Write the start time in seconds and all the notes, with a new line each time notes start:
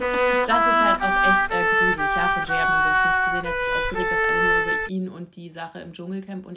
0.00 B3
0.48 E4
0.99 G4
1.49 A4
1.97 G4
2.47 F#4
3.44 B4
3.93 A4